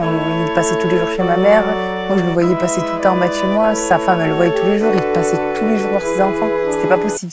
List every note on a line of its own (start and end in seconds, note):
0.00 1.17 A3
0.00 1.17 E4
0.00 2.40 A4
0.00 1.18 C#5
1.17 2.37 F#3
1.17 2.37 F#4
1.17 2.38 D5
2.38 3.58 G#3
2.38 4.19 E4
2.38 4.20 B4
2.38 2.98 E5
2.98 3.58 D5
3.60 4.77 A3
3.60 4.80 C#5
4.19 4.49 F#4
4.19 6.00 A4
4.50 4.78 G4
4.77 5.97 D3
4.77 5.98 F#4
4.77 7.17 B4
5.99 7.17 E3
5.99 6.59 E4
5.99 7.17 G#4
6.61 7.17 D4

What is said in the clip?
on- il passait tous les jours chez ma mère. Moi, je le voyais passer tout le temps en bas de chez moi. Sa femme, elle le voyait tous les jours. Il passait tous les jours voir ses enfants. C'était pas possible.